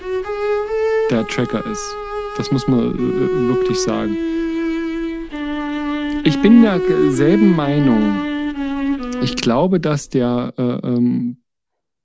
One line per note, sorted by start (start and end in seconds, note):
0.00 0.23 F#4
0.24 0.68 G#4
0.68 1.14 A4
1.15 2.98 G#4
2.98 3.90 F#4
3.90 5.28 E4
5.31 6.23 D4
6.23 6.67 C#4
6.67 7.13 F#4
7.14 7.60 E4
7.62 8.54 D4
8.54 8.98 C#4
8.98 9.44 B3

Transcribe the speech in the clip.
der Tracker ist. Das muss man äh, wirklich sagen. Ich bin der selben Meinung. Ich glaube, dass der, äh, ähm,